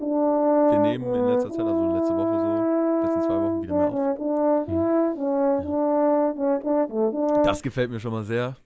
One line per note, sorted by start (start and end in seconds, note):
0.00 0.98 D4
0.99 1.48 B3
1.49 3.68 E4
3.68 3.91 D4
3.91 4.15 C#4
4.18 4.67 D4
4.67 5.15 E4
5.15 5.63 C#4
5.63 6.35 D4
6.35 6.60 C#4
6.64 6.88 D4
6.89 7.12 A3
7.12 7.61 D4